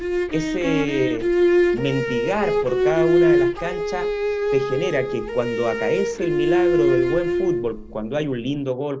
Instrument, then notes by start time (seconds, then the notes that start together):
viola
0.00 F4
0.30 D#4
0.61 C#4
0.87 D#4
1.21 F4
1.77 A#4
2.36 G#4
2.67 F#4
2.94 F4
3.56 G#4
5.28 A#4
6.19 F4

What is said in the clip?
ese mendigar por cada una de las canchas te genera que cuando acaece el milagro del buen fútbol, cuando hay un lindo gol,